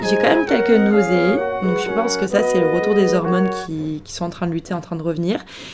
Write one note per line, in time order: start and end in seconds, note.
0.00 0.46 G#3
0.00 0.46 D#4
0.00 0.46 C5
0.00 0.47 G#5
0.46 0.69 A#3
0.46 0.93 A#4
0.46 0.69 C#5
0.46 0.92 F#5
0.69 0.92 C4
0.69 0.93 D#5
0.92 1.13 C#4
0.92 1.39 G#4
0.92 1.62 C#5
0.92 1.36 F5
1.13 1.36 B3
1.36 1.59 A#3
1.36 1.85 F#4
1.36 2.28 F#5
1.62 1.84 G#3
1.62 1.84 B4
1.84 2.30 F#3
1.84 2.29 C#4
1.84 2.30 A#4
2.29 3.21 B3
2.29 2.55 B3
2.29 2.78 F#4
2.29 3.24 D#5
2.55 2.78 A#3
2.78 3.24 G#3
2.78 3.22 B4
3.22 3.71 F#3
3.22 3.69 F#4
3.22 3.68 A#4
3.22 3.70 C#5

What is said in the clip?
J'ai quand même quelques nausées. Donc, je pense que ça, c'est le retour des hormones qui, sont en train de lutter, en train de revenir.